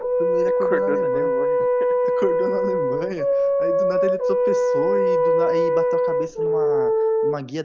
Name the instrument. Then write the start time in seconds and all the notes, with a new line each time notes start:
horn
0.00 B4
3.17 C#5
4.19 B4
6.35 A4